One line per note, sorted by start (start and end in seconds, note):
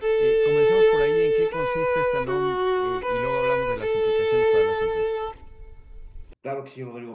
0.00 1.52 A4
1.52 2.26 B4
2.26 3.02 F#4
3.02 3.78 B4
3.81 5.33 A4